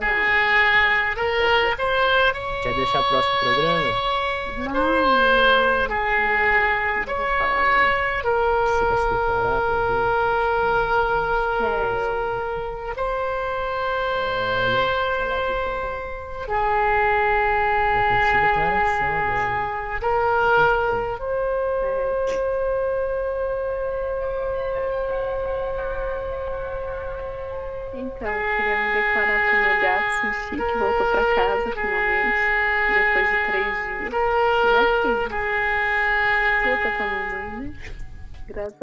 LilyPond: \new Staff \with { instrumentName = "oboe" } { \time 4/4 \tempo 4 = 51 gis'4 ais'8 c''8 cis''2 | c''4 gis'4 cis''4 ais'4~ | ais'2. c''4~ | c''2 gis'2~ |
gis'4 ais'4 c''2~ | c''1 | gis'2 ais'4 gis'4~ | gis'4 ais'4 gis'2 | }